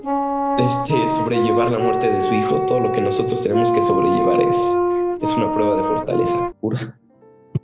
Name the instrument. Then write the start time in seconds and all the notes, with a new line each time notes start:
saxophone
0.00 C#4
0.87 D#4
1.28 F4
1.74 F#4
3.46 F4
5.17 D#4
6.06 F4